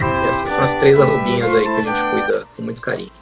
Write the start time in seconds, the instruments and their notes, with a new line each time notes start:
0.00 double bass C4, saxophone E4 G4, trumpet C5
0.45 double bass B3, saxophone D4, trumpet D5
0.92 double bass A3, saxophone G4 B4, trumpet E5
1.16 double bass G3
1.40 double bass A3, saxophone F4 C5, trumpet F5
1.62 saxophone E4, trumpet A5
1.82 double bass B3, saxophone D4 D5, trumpet G5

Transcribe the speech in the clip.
E essas são as três arrobinhas aí que a gente cuida com muito carinho.